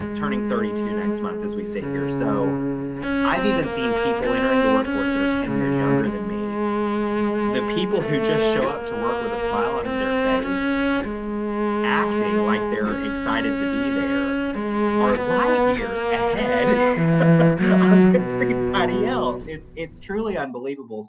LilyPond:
\new Staff \with { instrumentName = "cello" } { \time 4/4 \tempo 4 = 99 gis2. cis4~ | cis4 cis'8 c'8 ais4 c'4 | cis'4 cis4 gis2~ | gis4~ gis16 a4 ais4.~ ais16~ |
ais16 c'4 cis'4 gis4.~ gis16~ | gis4~ gis16 cis'2~ cis'8. | gis4 b4 ais4 b4 | e4 fis4 b,2 | }